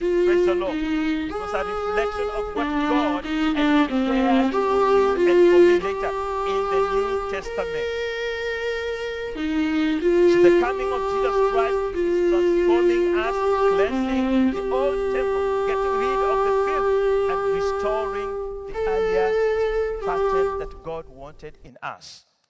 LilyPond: \new Staff \with { instrumentName = "viola" } { \time 4/4 \tempo 4 = 93 f'4 dis'4 gis'2 | d'4 dis'8 d'8 c'4 g'4 | f'4 g'2~ g'8 ais'8~ | ais'2~ ais'8 dis'4 f'8~ |
f'8 g'2 f'4.~ | f'8 g'4 c'4 g'4.~ | g'1~ | g'4 a'2 g'4 | }